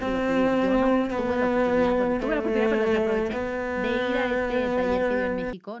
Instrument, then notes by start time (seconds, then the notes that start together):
cello
0.00 C4
1.10 B3
2.20 A3
3.32 B3